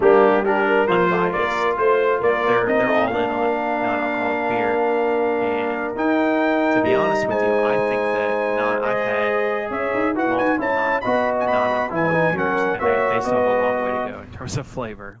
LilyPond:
<<
  \new Staff \with { instrumentName = "trumpet" } { \time 4/4 \tempo 4 = 136 g'4 ais'4 c''4 d''4 | c''4 d''4 dis''4 f''4~ | f''1~ | f''4. g''2 ais''8~ |
ais''8 gis''2.~ gis''8 | dis''2 e''4 fis''8 gis''8 | a''4 b''8. gis''16 b''4 gis''4 | fis''4 e''4 dis''2 | }
  \new Staff \with { instrumentName = "horn" } { \time 4/4 d'4 g'8 ais'4 a'8 ais'4 | c''4 ais'4. a'8 ais'4~ | ais'1~ | ais'1~ |
ais'8 c''2.~ c''8~ | c''2 cis''4 b'4 | cis''4 dis''2 b'4 | ais'4 cis''4 b'2 | }
  \new Staff \with { instrumentName = "trombone" } { \time 4/4 ais4 d'4 f'2~ | f'2 dis'4 d'4~ | d'1~ | d'4. dis'2~ dis'8~ |
dis'1 | gis'2. fis'4 | e'4 fis'2 e'8 dis'8 | cis'4 fis'2. | }
  \new Staff \with { instrumentName = "tuba" } { \time 4/4 g2 f4 ais4 | a4 ais4 c'4 ais4~ | ais1~ | ais4. dis'2 g8~ |
g8 gis2.~ gis8~ | gis2 cis'8 dis'8 e'8 dis'8 | cis'4 b2 e4 | fis4 ais4 b2 | }
>>